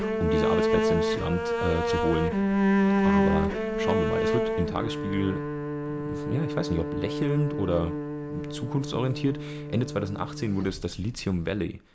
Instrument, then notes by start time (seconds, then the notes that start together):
cello
0.00 A3
1.17 A#3
2.32 G3
3.53 A3
4.70 D3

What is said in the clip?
um diese Arbeitsplätze ins Land äh, zu holen. Aber schauen wir mal, es wird im Tagesspiegel, ja, ich weiß nicht, ob lächelnd oder zukunftsorientiert. Ende 2018 wurde es das Lithium Valley